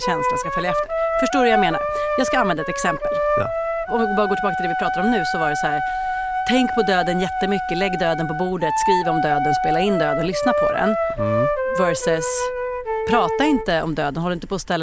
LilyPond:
\new Staff \with { instrumentName = "flute" } { \time 4/4 \tempo 4 = 140 b'4 cis''8 d''8 e''4 fis''4 | d''2 cis''4 d''4 | e''4 fis''2.~ | fis''1~ |
fis''1 | a''4 fis''2 e''4 | d''4 e''4 d''4 c''4 | b'2 a'2 | }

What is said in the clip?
känsla ska följa efter? Förstår du vad jag menar? Jag ska använda ett exempel. Ja. Om vi bara går tillbaka till det vi pratar om nu så var det så här. Tänk på döden jättemycket, lägg döden på bordet, skriv om döden, spela in döden, lyssna på den. Versus Prata inte om döden, håll inte på att ställa